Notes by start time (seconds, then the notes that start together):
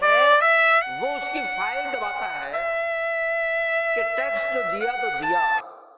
0.01 D5
0.41 E5
0.81 F#5
2.52 E5
4.80 F#5
5.22 A5